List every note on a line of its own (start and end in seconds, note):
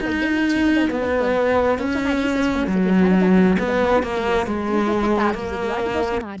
0.00 0.90 D#4
0.90 1.78 B3
1.78 2.67 C#4
2.67 3.57 F#3
3.59 4.02 B3
4.02 4.46 A#3
4.46 5.34 G#3
5.34 6.21 A#3